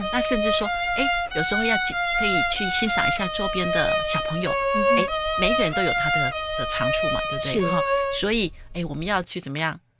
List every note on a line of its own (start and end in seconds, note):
0.00 0.63 D#5
0.64 1.27 F5
1.30 1.92 F#5
1.92 2.55 F5
2.55 2.86 F#5
2.86 3.18 F5
3.18 4.44 D#5
4.45 5.08 C#5
5.08 5.71 D#5
5.71 6.31 F5
6.31 7.57 D#5
7.59 8.22 C#5